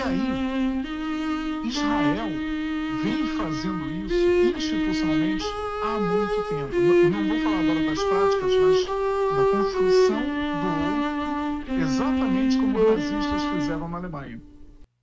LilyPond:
\new Staff \with { instrumentName = "viola" } { \time 4/4 \tempo 4 = 139 c'2 dis'2 | d'4 dis'2.~ | dis'4. f'4 dis'4.~ | dis'8 gis'2. f'8~ |
f'8 dis'2 g'4 fis'8~ | fis'8 g'2 fis'4 d'8~ | d'2. c'4~ | c'4. a8 d'2 | }